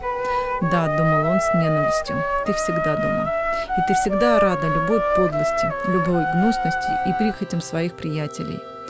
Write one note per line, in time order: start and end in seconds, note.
0.01 0.61 B4
0.61 0.81 C#5
0.82 1.23 D#5
1.23 1.62 E5
1.62 2.03 D#5
2.05 2.44 C#5
2.44 3.24 D#5
3.24 3.65 E5
3.66 4.07 F#5
4.09 4.49 D5
4.49 4.89 C#5
4.89 5.30 D5
5.31 5.69 E5
5.69 6.10 C#5
6.11 7.34 F#5